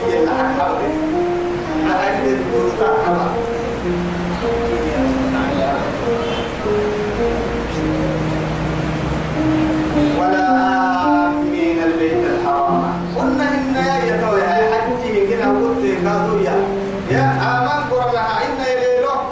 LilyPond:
\new Staff \with { instrumentName = "tuba" } { \time 4/4 \tempo 4 = 109 ais8 c'8 cis'8 dis'8 f'4 dis'8 cis'8 | c'8 ais8 a8 f8 ais4 f4 | ais4 c'4 cis'4 ais4 | gis4 ais4 dis2~ |
dis4 dis'4 d'4 c'4 | d'4 e'4 f'4 f4 | c'4 f4 g8 a8 b8 g8 | c'4 f4 g4 c4 | }